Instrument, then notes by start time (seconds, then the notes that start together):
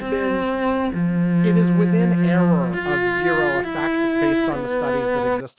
cello
0.00 C4
0.93 F3
2.73 F4
3.64 E4
4.52 B3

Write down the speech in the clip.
been it is within error of zero effect based on the studies that exist